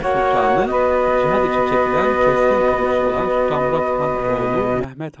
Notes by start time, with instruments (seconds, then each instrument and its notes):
0.00 cello A#3, viola F#4, saxophone C#5, flute F#5
0.66 cello B3, saxophone B4, flute D#5
4.16 cello B2